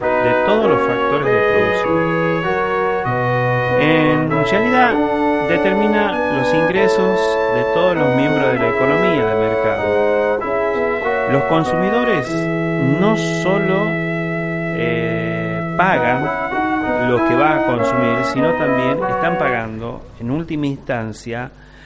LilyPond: <<
  \new Staff \with { instrumentName = "trumpet" } { \time 4/4 \tempo 4 = 98 b'4 cis''4 dis''4 cis''4~ | cis''4 dis''2 e''4 | fis''2 gis''4 a''4~ | a''4 fis''4 e''4 fis''4~ |
fis''4 e''2 dis''4 | e''1~ | e''2 fis''2 | gis''8 fis''8 e''4 dis''4 cis''4 | }
  \new Staff \with { instrumentName = "horn" } { \time 4/4 fis'2 b'2 | ais'4 b'2 a'4~ | a'2 b'4 cis''4~ | cis''4 b'8 a'8 gis'4 cis''4 |
c''4 gis'4 cis''4 b'4~ | b'1~ | b'1~ | b'4 cis''4 b'2 | }
  \new Staff \with { instrumentName = "trombone" } { \time 4/4 dis'4 cis'4 gis'2 | fis'2. e'4 | d'2. e'4~ | e'4 dis'4 e'2 |
dis'4 e'4 fis'2 | gis'1~ | gis'2 dis'8 e'8 fis'8 dis'8 | e'8 dis'8 cis'4 dis'8 e'8 fis'4 | }
  \new Staff \with { instrumentName = "tuba" } { \time 4/4 b4 ais4 gis8 fis8 e4 | fis4 b,4 b4 cis'4 | d'4 cis'4 b4 a4~ | a4 b8 c'8 cis'8 b8 a4 |
gis4 cis'8 b8 ais4 b4 | e1~ | e2 b8 cis'8 dis'8 b8 | e'4 ais4 b4 fis4 | }
>>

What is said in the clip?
de todos los factores de producción. En realidad, determina los ingresos de todos los miembros de la economía de mercado. Los consumidores no solo eh, pagan lo que va a consumir, sino también están pagando en última instancia